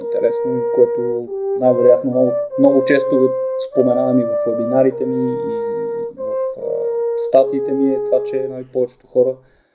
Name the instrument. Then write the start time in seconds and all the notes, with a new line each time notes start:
horn
0.00 A#4
1.27 G4
1.63 C5
2.11 D5
2.50 C5
3.71 D5
4.90 A#4
6.16 C5
6.59 A#4
7.35 G#4